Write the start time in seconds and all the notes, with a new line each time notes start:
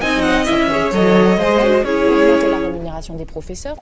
0.00 C4 D#4 D#5 G#5
0.21 F#5
0.45 C#4 E4 E5
0.71 G#4 C#5
0.91 F#3 A4 D#5
1.37 G#3 G#4 C5
1.62 F#4
1.83 C#4 E4 G#4 C#5